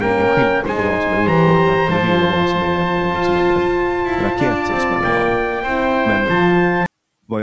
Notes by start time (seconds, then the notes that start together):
0.00 A#3 C#4 A#4 G5
0.64 G#3 D#4 C5 G#5
1.26 E3 G4 A#5
1.89 F3 F4 A5
3.15 F4
4.05 E4
4.38 D4 D5
4.71 C4
5.03 A#3 G5
5.62 C4 E4 C5
6.24 F3 F4 A5